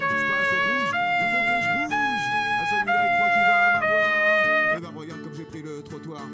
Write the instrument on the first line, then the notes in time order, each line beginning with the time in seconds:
trumpet
0.00 C#5
0.92 F5
1.90 G#5
2.87 F5
3.81 D#5